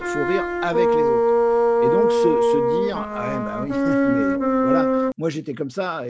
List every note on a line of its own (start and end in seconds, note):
0.00 0.72 F4
0.72 2.91 A#3
2.93 3.66 G#3
3.68 4.39 C#4
4.39 5.12 C4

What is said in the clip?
Il faut rire avec les autres. Et donc, se, dire, ah, ben oui, mais voilà, moi j'étais comme ça.